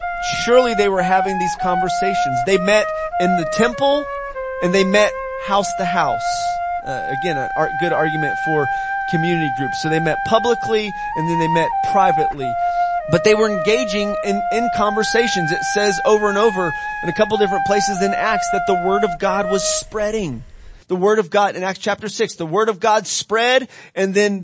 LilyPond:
\new Staff \with { instrumentName = "flute" } { \time 4/4 \tempo 4 = 97 f''4. fis''8 gis''8 fis''8 f''4 | dis''4 f''8 dis''8 cis''4 c''4~ | c''4 f''2 g''4~ | g''1~ |
g''4. gis''8 ais''4 g''4 | f''4 dis''2 f''4 | g''2 gis''2 | g''4 f''2 dis''4 | }